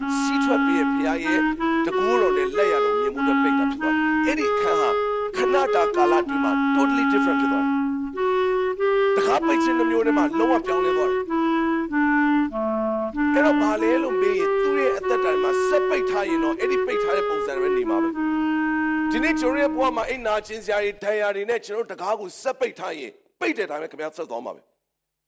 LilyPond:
\new Staff \with { instrumentName = "clarinet" } { \time 4/4 \tempo 4 = 96 cis'2 dis'8 e'8 fis'4 | gis'4 cis'4 dis'4 gis'4~ | gis'8 fis'8 gis'8 f'8 cis'2~ | cis'4 fis'4 g'4 e'4 |
d'8 e'8 fis'4 e'4 d'4 | a4 d'4 e'8 fis'8 g'4 | fis'2 e'8 fis'8 gis'4 | fis'8 e'8 dis'2. | }